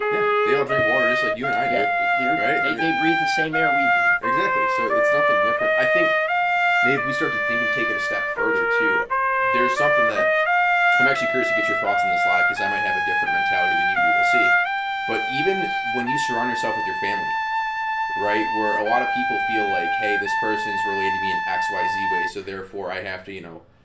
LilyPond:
\new Staff \with { instrumentName = "trumpet" } { \time 4/4 \tempo 4 = 86 gis'4 dis''4 f''2 | g''4 f''4 c''4 d''4 | dis''4 f''4 d''2 | ais'4 c''4 d''8 dis''8 f''4 |
e''4 f''4 gis''4 g''4 | f''4 g''2 a''4~ | a''2. g''4~ | g''4 a''2. | }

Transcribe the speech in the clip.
Yeah, they all drink water just like you and I do. Yeah, right? They, they breathe the same air we breathe. Exactly. So it's nothing different. I think, Nate, we start to think and take it a step further too, there's something that I'm actually curious to get your thoughts on this live because I might have a different mentality than you do. We'll see. But even when you surround yourself with your family, right? Where a lot of people feel like, hey, this person's related to me in X, Y, Z way, so therefore I have to, you know,